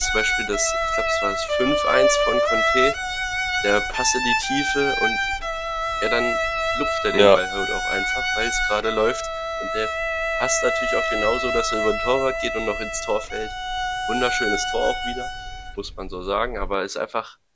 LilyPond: \new Staff \with { instrumentName = "violin" } { \time 4/4 \tempo 4 = 122 fis''4 e''2 d''4~ | d''4 e''4 fis''2 | a''4 g''2 e''4~ | e''2. fis''4~ |
fis''2 e''2~ | e''1~ | e''2. fis''4~ | fis''1 | }